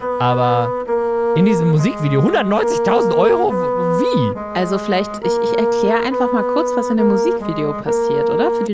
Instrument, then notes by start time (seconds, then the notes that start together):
bassoon
0.00 B3
0.86 A#3
1.77 G#3
2.60 A#3
3.48 B3
4.34 G#3
5.21 A#3
6.09 B3
6.96 A#3
7.39 G#3
7.85 A#3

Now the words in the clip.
Aber in diesem Musikvideo 190.000 Euro? Wie? Also vielleicht, ich, ich erkläre einfach mal kurz, was in dem Musikvideo passiert, oder? Für die